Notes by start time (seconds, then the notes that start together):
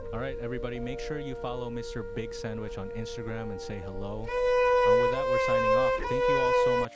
0.00 A#4
4.28 B4
5.13 C5
6.03 B4